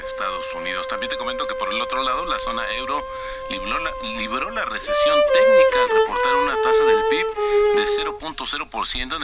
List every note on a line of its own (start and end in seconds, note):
0.00 4.83 C5
4.86 5.28 D5
5.28 5.70 C5
5.70 5.87 B4
5.87 6.08 A4
6.12 6.51 B4
6.51 7.34 A4
7.34 8.18 G#4